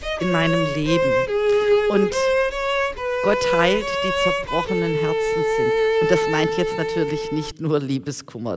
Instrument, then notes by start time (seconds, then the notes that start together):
violin
0.02 D#5
0.19 C#5
0.85 C5
1.27 G#4
2.11 C5
2.50 C#5
2.96 B4
3.80 C#5
4.47 B4
4.66 A4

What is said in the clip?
in meinem Leben. Und Gott heilt, die zerbrochenen Herzen sind. Und das meint jetzt natürlich nicht nur Liebeskummer.